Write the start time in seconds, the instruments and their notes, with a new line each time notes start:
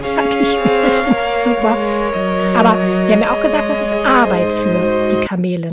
0.00 cello C#4, viola G#4, violin C#5 F5
0.59 cello C4
1.04 cello A#3, viola A#4
1.59 cello G#3
2.12 cello F#3, violin D#5
3.20 cello G#3, viola G#4
4.23 cello G#2, violin C5
4.77 viola F#4